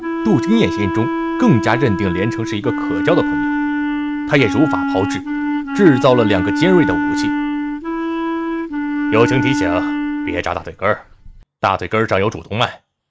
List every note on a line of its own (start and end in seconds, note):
0.00 2.61 E4
2.61 4.34 D4
4.34 5.21 C#4
5.22 5.63 D4
5.63 6.07 C#4
6.08 7.81 D4
7.81 8.68 E4
8.69 10.43 D4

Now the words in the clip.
杜金燕心中更加认定连城是一个可交的朋友。他也如法炮制，制造了两个尖锐的武器。友情提醒：别扎大腿根儿，大腿根上有主动脉，